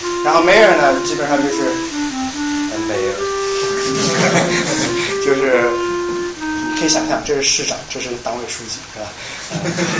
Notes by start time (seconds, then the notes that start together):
0.00 F4
1.27 D4
1.48 E4
1.90 D4
2.10 C4
2.33 D4
2.72 E4
2.91 F#4
3.16 G4
4.44 F4
4.65 D#4
4.85 F4
5.06 G4
5.49 F4
6.36 D#4